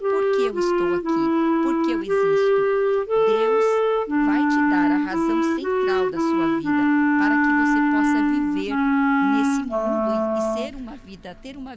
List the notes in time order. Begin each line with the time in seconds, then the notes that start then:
0.00 G4
0.52 F4
1.02 E4
2.06 G4
3.06 A4
4.07 D4
5.08 E4
5.60 F#4
6.12 E4
6.61 D4
8.65 C#4
9.67 A3